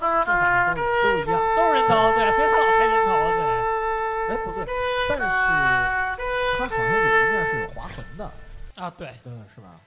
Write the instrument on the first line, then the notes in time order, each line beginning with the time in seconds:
oboe
0.00 E4
0.25 F4
0.76 A#4
1.26 A4
4.66 B4
5.18 F#4
6.17 B4
6.70 A4